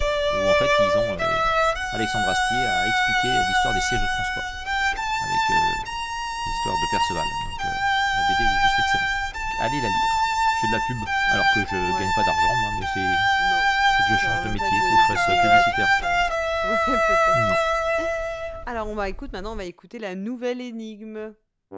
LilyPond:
\new Staff \with { instrumentName = "violin" } { \time 4/4 \tempo 4 = 103 d''2 e''4 fis''4~ | fis''1 | g''8 a''4. ais''2~ | ais''4 g''2. |
a''2. g''4 | a''2 g''2~ | g''4 a''4 f''4 g''8 f''8 | e''1 | }